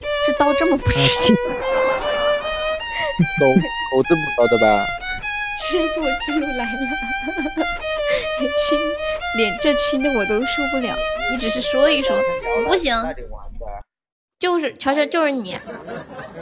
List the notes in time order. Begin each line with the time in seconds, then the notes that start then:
0.03 D5
0.37 C#5
0.81 B4
1.60 C5
2.01 D5
2.41 D#5
2.79 A#5
3.21 G5
3.59 A#5
4.03 G#5
4.40 F5
5.00 F#5
5.22 G#5
5.60 D#5
6.01 F5
6.20 A#5
6.28 F5
6.41 G5
7.58 F5
7.80 D#5
7.98 D5
8.21 D#5
8.40 D5
8.97 D#5
9.20 F5
9.58 D5
10.00 G5
10.41 F5
10.80 D#5
11.18 F5
11.39 D#5
11.63 D5
12.00 C5
12.42 A#4